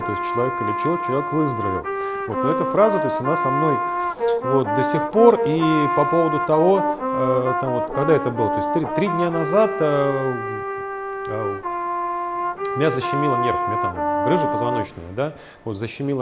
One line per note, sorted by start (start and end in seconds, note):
0.00 1.84 F4
1.84 2.30 G4
2.31 2.78 C4
2.79 3.23 D#4
3.23 4.16 F4
4.18 4.40 A#3
4.40 4.64 C4
4.65 5.11 D4
5.15 5.33 C4
5.33 5.57 A#3
5.60 6.51 F4
6.51 6.74 D#4
6.74 6.97 D4
6.99 7.44 C4
7.44 7.65 F4
7.65 7.88 D#4
7.92 8.35 C#4
8.35 8.81 D4
8.86 9.05 D#4
9.05 9.29 F4
9.31 11.63 G4
11.63 12.56 F4
12.56 13.01 G4
13.01 13.94 F4
13.95 14.88 D4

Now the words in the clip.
то есть человека лечил, человек выздоровел. Вот, но эта фраза, то есть она со мной вот, до сих пор. И по поводу того, э, там вот, когда это было, то есть три, три дня назад э, э, меня защемило нерв, у меня там грыжа позвоночная, да, вот защемило